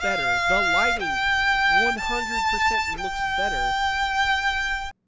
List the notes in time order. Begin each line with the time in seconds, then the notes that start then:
0.00 F5
1.00 G5
1.97 A5
2.97 G5